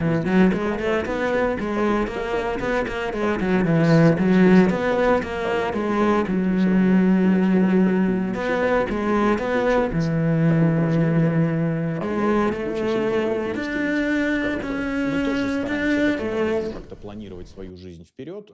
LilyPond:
\new Staff \with { instrumentName = "cello" } { \time 4/4 \tempo 4 = 115 e8 fis8 gis8 a8 b4 gis4 | ais4 b8 ais8 gis8 fis8 e4 | fis4 b4 ais4 gis4 | fis1 |
b4 gis4 b4 e4~ | e2. gis4 | a2 d'2 | cis'2 d'4 a4 | }